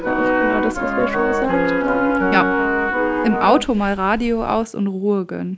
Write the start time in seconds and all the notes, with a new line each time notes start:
0.00 B2 D#4 F#4 B4
0.73 C#3 G#3 F4 C#5
1.11 D#3 F#4
1.46 F3 C#4 G#4 B4
1.82 C#3 F4
2.18 F#3 F#4 A#4
2.56 G#3
2.90 B3 D#4 G#4
3.26 G#3 B3 A#4
3.44 B4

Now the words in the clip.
Ja, auch genau das, was wir schon gesagt haben. Ja. Im Auto mal Radio aus und Ruhe gönnen.